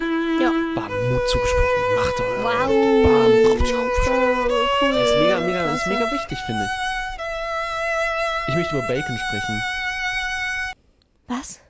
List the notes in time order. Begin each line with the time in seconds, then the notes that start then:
0.00 E4
0.88 B4
2.67 A4
3.59 B4
4.49 C#5
4.91 D5
5.37 E5
6.29 F#5
7.18 E5
8.94 F#5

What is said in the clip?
ja. Bam, Mut zugesprochen, macht euer. Wow. Bam. Bro, cool. Das ist mega, mega, das ist mega wichtig, finde ich. Ich möchte über Bacon sprechen. Was?